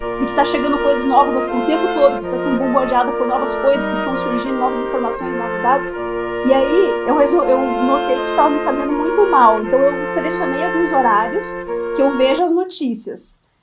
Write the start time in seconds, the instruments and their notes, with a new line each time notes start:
0.00 bassoon A#2, clarinet F4, oboe A#4, flute D5
0.77 bassoon A#3
1.11 flute D#5
1.46 bassoon A3, oboe C5, flute F5
2.21 bassoon F3, oboe A#4, flute D#5
2.60 oboe A4
2.96 bassoon A#3, oboe A#4, flute D5
3.34 bassoon A3
3.70 bassoon G3, clarinet D#4, flute D#5
4.06 bassoon F3, clarinet F4, flute D5
4.43 bassoon D#3, clarinet G4, flute C5
5.18 bassoon F3, clarinet F4, oboe A4
5.91 bassoon A#2, oboe A#4, flute D5
6.67 bassoon A#3
7.40 bassoon A3, oboe C5, flute F5
8.16 flute D#5
8.88 bassoon A#3, oboe A#4, flute C#5
9.62 bassoon F3, oboe A4, flute C5
11.66 bassoon A#3, oboe A#4, flute C#5